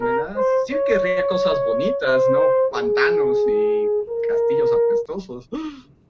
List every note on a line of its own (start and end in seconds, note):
0.00 0.30 A#4
0.35 0.68 C5
0.69 2.03 C#5
2.03 2.71 C5
2.72 4.06 G#4
4.07 5.06 A#4